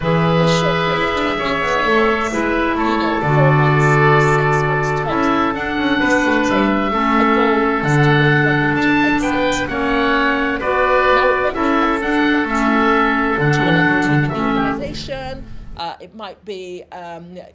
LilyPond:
<<
  \new Staff \with { instrumentName = "oboe" } { \time 4/4 \tempo 4 = 130 e''1~ | e''2 cis''4 d''4~ | d''2. e''4 | fis''2 e''2~ |
e''4 fis''2 a''4 | g''4 fis''2 d''4~ | d''4 e''4 fis''4 e''4~ | e''4 fis''2 e''4 | }
  \new Staff \with { instrumentName = "oboe" } { \time 4/4 b'2. cis''4~ | cis''4 b'4 a'2~ | a'1~ | a'4 b'2 a'4~ |
a'1 | b'4 cis''2 b'4~ | b'4 a'2.~ | a'2.~ a'8 g'8 | }
  \new Staff \with { instrumentName = "clarinet" } { \time 4/4 gis'1 | a'4 e'2 fis'4~ | fis'2. e'4 | d'2. cis'4~ |
cis'4 d'2.~ | d'4 cis'2 fis'4~ | fis'4 e'4 d'4 cis'4~ | cis'4 d'2 cis'4 | }
  \new Staff \with { instrumentName = "double bass" } { \time 4/4 e2 e'8 d'8 cis'8 b8 | a4 gis4 a4 d4~ | d2. cis'4 | d'8 cis'8 b8 a8 g4 a4~ |
a4 d2 d'4 | b4 ais2 b4~ | b4 cis'4 d'4 a4~ | a4 d8 e8 fis8 d8 a4 | }
>>